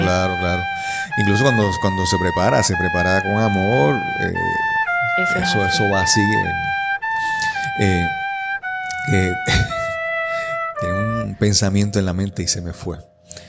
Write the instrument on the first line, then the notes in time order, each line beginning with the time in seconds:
trumpet
0.00 G5
1.10 G#5
1.61 A#5
2.71 G#5
3.23 G5
4.34 A5
4.86 F5
5.41 G5
5.92 A5
6.44 G5
7.01 A5
7.53 G5
8.62 F#5
9.68 E5
10.75 D5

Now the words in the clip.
claro, claro. Incluso cuando, cuando se prepara, se prepara con amor. eh, Eso eso, es así. eso va así. eh, eh, tenía un pensamiento en la mente y se me fue.